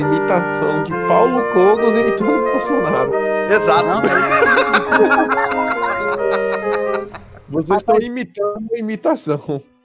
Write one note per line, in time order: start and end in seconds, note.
0.00 0.88 G3
0.00 0.89 D4
0.00 0.89 G4
0.00 0.89 A#4
0.89 1.32 F3
0.89 1.77 F4
0.89 1.32 A4
0.89 1.33 C5
1.32 1.76 A#3
1.32 2.19 A#4
1.32 1.75 D5
1.75 2.00 A3
1.75 2.19 G4
1.75 2.20 D#5
2.01 2.20 G3
2.19 2.61 A3
2.19 3.08 F4
2.19 2.63 C5
2.19 2.44 F5
2.44 2.65 D#5
2.61 2.83 A#3
2.61 3.51 A#4
2.61 3.09 D5
2.89 3.06 G#3
3.06 3.50 G3
3.06 3.96 D#4
3.06 3.51 D#5
3.51 3.97 G#3
3.51 5.75 G#4
3.51 3.95 C5
3.95 4.41 C#3
3.95 4.84 C#4
3.95 4.84 F5
4.43 4.87 C#4
4.85 5.29 C4
4.85 5.30 D#4
4.85 5.29 G#5
5.29 5.50 C#4
5.29 5.52 C#4
5.29 6.16 F5
5.50 5.72 C4
5.50 5.74 D#4
5.72 5.94 A#3
5.72 6.17 F4
5.72 6.62 C#5
5.98 6.19 G#3
6.16 6.63 G3
6.16 6.61 A#4
6.16 7.04 D#5
6.61 7.07 G#3
6.61 6.83 G#4
6.61 7.06 C5
6.85 7.07 G4